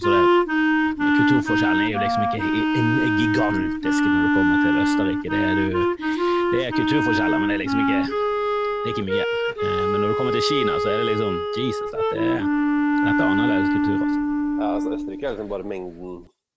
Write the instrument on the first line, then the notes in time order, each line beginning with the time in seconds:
clarinet
0.01 F4
0.46 D#4
0.97 D4
1.43 D#4
1.91 A#3
2.37 D#4
3.81 D4
5.25 D#4
5.71 F4
5.98 D#4
6.16 F4
6.69 D#4
7.61 C#4
8.08 G#4
9.06 A#4
9.55 G#4
11.94 A4
12.15 E4
12.38 D4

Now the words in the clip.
så det Kulturforskjellen er jo liksom ikke gigantisk når du kommer til Østerrike. Det er, du, det er kulturforskjeller, men det er liksom ikke, det er ikke mye. Eh, Men når du kommer til Kina, så er det liksom Jesus, dette er, dette er annerledes kultur, altså. Ja, altså Østerrike er liksom bare mengden